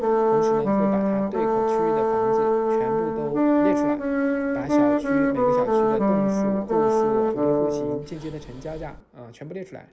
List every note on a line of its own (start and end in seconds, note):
0.00 0.63 A3
0.63 1.30 G3
1.33 3.32 A3
3.32 3.97 D4
3.97 4.64 C#4
4.68 5.01 D4
5.02 5.34 C#4
5.34 5.65 B3
5.65 5.98 A3
5.98 6.64 G3
6.68 7.34 A3
7.34 8.00 D3